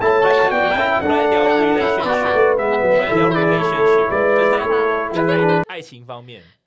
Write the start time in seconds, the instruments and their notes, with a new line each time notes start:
0.00 tuba A3, trombone E4, horn C#5, trumpet A5
0.23 trombone F#4
0.50 tuba B3, horn D5, trumpet G5
0.74 tuba C#4, trombone E4, horn E5
1.01 tuba D4, trombone D4, horn A4, trumpet F#5
1.79 tuba C#4, trombone E4
2.04 tuba B3, trombone F#4, horn B4, trumpet D5
2.33 tuba A3
2.58 tuba G#3, trombone B3, trumpet E5
2.81 tuba F#3
3.06 tuba E3, trombone E4, horn A4
3.33 horn G#4, trumpet D5
3.58 tuba A3, horn A4, trumpet C#5
4.09 tuba G#3, horn B4, trumpet D5
4.58 tuba A3, horn A4, trumpet C#5
5.12 tuba E3, horn G#4, trumpet B4
5.40 trombone D4